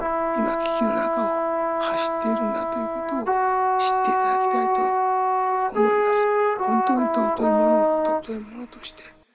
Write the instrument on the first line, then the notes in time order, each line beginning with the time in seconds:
trombone
0.00 E4
3.25 F#4
5.75 G#4
6.58 F#4
6.97 E4
7.41 D#4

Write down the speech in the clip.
今危機の中を走っているんだということを知っていただきたいと思います。本当に尊いものを尊いものとして